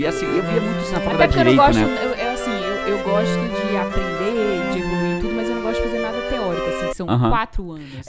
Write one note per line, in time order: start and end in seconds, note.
0.00 0.23 C3
0.00 0.20 E4
0.00 0.43 G4
0.00 0.87 E5
0.23 0.42 D3
0.23 0.44 F4
0.42 0.63 E3
0.42 1.75 G4
0.42 1.08 C5
0.63 0.85 F3
0.87 1.29 G3
0.87 1.28 D5
1.08 1.30 B4
1.28 1.51 C4
1.28 2.19 C5
1.28 1.72 E5
1.53 1.75 B3
1.75 2.18 A3
1.75 2.17 A4
1.75 2.15 F5
2.15 2.62 B3
2.15 2.81 G4
2.15 2.83 D5
2.15 2.37 G5
2.39 2.61 F5
2.61 3.05 C4
2.61 3.04 E5
2.81 2.92 A4
2.81 3.48 C5
2.94 3.03 A#4
3.03 3.49 F3
3.03 3.46 A4
3.03 3.89 D5
3.49 3.92 G3
3.49 4.36 G4
3.49 3.90 B4
3.89 4.15 C4
3.89 5.20 C5
3.89 4.33 E5
4.15 4.36 A#3
4.35 4.57 A3
4.35 4.78 C4
4.35 4.77 F5
4.58 4.80 G3
4.77 5.21 F3
4.77 6.07 F4
4.77 5.21 A5
5.21 6.08 A#3
5.21 6.10 A#4
5.21 6.51 D5
6.07 6.51 B3
6.07 6.93 G4
6.07 6.52 D5
6.51 6.93 C4
6.51 6.93 C5
6.51 6.93 D#5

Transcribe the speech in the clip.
E a se- eu via muito isso na Até faculdade porque de eu não direito, gosto, né? eu, eu, assim, eu, eu gosto de aprender, de evoluir tudo, mas eu não gosto de fazer nada teórico, assim, que são quatro anos.